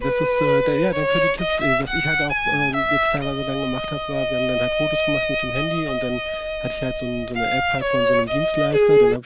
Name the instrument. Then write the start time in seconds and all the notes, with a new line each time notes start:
violin
0.00 B4
0.91 C#5
1.38 D#5
1.59 E5
1.86 F#5
2.29 G#5
2.73 E5
3.21 D#5
7.35 F5
7.80 C#5
8.27 D#5
8.72 G#4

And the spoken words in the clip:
das ist äh, der, ja, danke für die Tipps. Äh, was ich halt auch ähm, jetzt teilweise dann gemacht habe, war, wir haben dann halt Fotos gemacht mit dem Handy und dann hatte ich halt so, ein, so eine App halt von so einem Dienstleister, dann habe